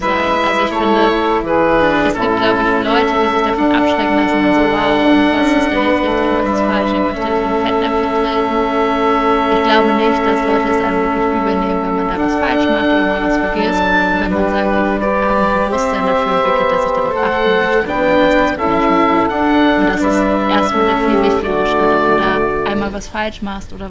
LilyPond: <<
  \new Staff \with { instrumentName = "oboe" } { \time 4/4 \tempo 4 = 84 e''4 cis''4 b'4 a'4 | e''4 fis''2.~ | fis''4 e''2.~ | e''1~ |
e''4 fis''2 a''4 | b'4 d''4 e''2 | fis''4 g''4 e''4 fis''4 | e''2 d''2 | }
  \new Staff \with { instrumentName = "saxophone" } { \time 4/4 b'4 a'4 gis'4 e'4 | a'1 | b'2 a'2~ | a'1~ |
a'1 | g'4 b'4 c''2~ | c''4 b'4 a'2 | b'4 a'8 g'8 fis'2 | }
  \new Staff \with { instrumentName = "cello" } { \time 4/4 e'2~ e'8 d'8 cis'4~ | cis'4 d'2.~ | d'2 cis'2~ | cis'1~ |
cis'4 d'2.~ | d'4 g'2. | a'4 d'4 e'4 d'4~ | d'4 cis'4 a2 | }
  \new Staff \with { instrumentName = "bassoon" } { \time 4/4 gis4 a4 e4 a,4 | a4 d'4 d4 d'8 cis'8 | b8 a8 g4 a2~ | a1~ |
a4 d'2 fis4 | g2 c'4 b4 | a4 b4 cis'4 d'4 | g4 a4 d2 | }
>>